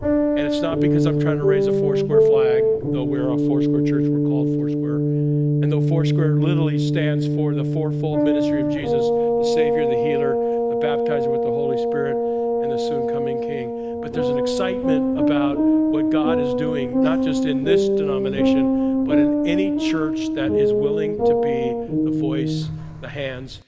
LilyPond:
\new Staff \with { instrumentName = "tuba" } { \time 4/4 \tempo 4 = 85 d'4 d4 g4 a4 | d1~ | d2.~ d8 d'8~ | d'8 ais2.~ ais8~ |
ais1 | b4 c'8 d'8 dis'4 b4 | c'4 g4 c'4 d'4 | dis'4 gis4 ais4 dis4 | }